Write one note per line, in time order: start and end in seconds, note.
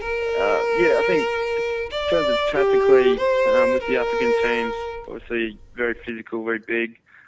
0.00 1.89 A#4
1.91 2.54 D5
2.55 3.17 G4
3.17 3.80 C5
3.80 5.06 A#4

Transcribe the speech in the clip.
uh, yeah, I think in terms of tactically um, with the African teams, obviously very physical, very big,